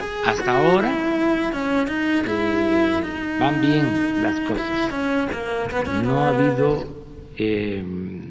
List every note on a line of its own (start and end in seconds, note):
0.00 0.38 G#4
0.40 0.78 F#4
0.78 1.52 E4
1.52 1.87 C#4
1.87 2.25 D#4
2.27 3.02 E4
3.02 4.54 D#4
4.58 4.90 E4
4.90 5.28 C#4
5.32 5.70 A#3
5.71 5.86 B3
5.86 6.04 C#4
6.04 6.80 B3